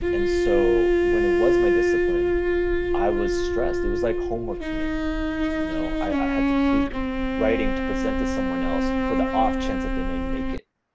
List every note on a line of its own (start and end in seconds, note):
0.02 4.60 F4
4.60 6.11 D#4
6.11 6.88 C#4
6.92 10.57 C4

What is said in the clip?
And so when it was my discipline, I was stressed. It was like homework for me. You know, I, I had to keep writing to present to someone else for the off chance that they may make it.